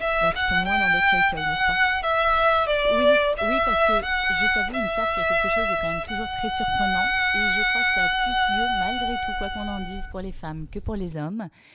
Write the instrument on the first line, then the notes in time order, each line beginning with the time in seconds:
violin
0.00 E5
0.35 F#5
0.65 G5
1.37 F#5
2.03 E5
2.66 D5
3.37 E5
4.02 F#5
4.73 E5
6.07 F#5